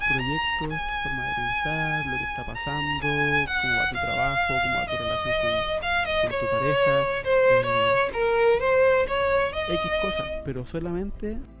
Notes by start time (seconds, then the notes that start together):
0.00 G#5
0.18 A#5
0.70 G#5
2.54 A#5
3.01 G#5
3.46 F#5
3.94 F5
4.87 D#5
5.82 F5
6.05 D#5
6.30 C#5
7.23 C5
7.63 C#5
8.13 A#4
8.60 C5
9.07 C#5
9.52 D#5